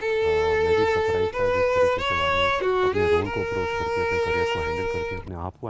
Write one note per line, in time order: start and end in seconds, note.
0.00 1.32 A4
1.32 1.98 B4
1.98 2.61 C#5
2.61 2.93 F#4
2.93 3.25 G#4
3.25 5.22 A#4